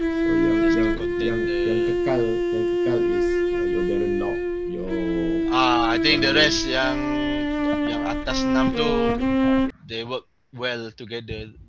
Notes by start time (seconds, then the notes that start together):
0.00 E4
0.99 F4
4.88 E4
6.80 D4
8.28 C4
8.74 A#3
9.19 C4